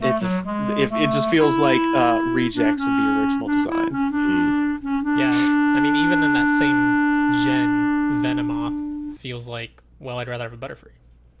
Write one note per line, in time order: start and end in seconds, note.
0.00 0.20 A3
0.20 0.43 F#3
0.44 0.89 G#3
0.89 1.35 A3
1.37 2.52 E4
2.53 2.75 D4
2.75 3.44 C#4
3.44 3.67 D4
3.67 3.90 E4
3.90 4.10 C#4
4.10 4.79 D4
4.81 5.02 C#4
5.02 9.14 D4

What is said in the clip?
it just if it just feels like uh rejects of the original design Mm. Yeah, I mean, even in that same gen, Venomoth feels like, well, I'd rather have a Butterfree.